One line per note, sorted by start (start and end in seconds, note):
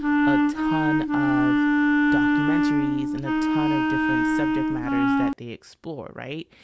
0.00 0.53 D4
0.53 1.06 D#4
1.06 3.20 D4
3.23 4.82 D#4
4.82 5.33 C#4